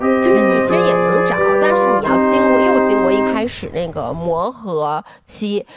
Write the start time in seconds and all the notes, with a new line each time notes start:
0.00 C4 G4 C5 D#5
0.67 F3 G#4 D5
1.35 G3 G4 B4
1.70 F4
2.03 C4 D#4 G4 C5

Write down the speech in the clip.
就是你其实也能找，但是你要经过又经过一开始那个磨合期。